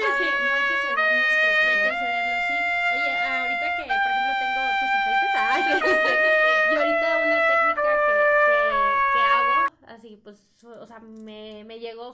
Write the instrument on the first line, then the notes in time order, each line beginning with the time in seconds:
trumpet
0.01 C#5
0.96 D#5
1.90 F5
3.88 G5
5.80 D#5
6.78 E5
7.76 D5
8.71 C#5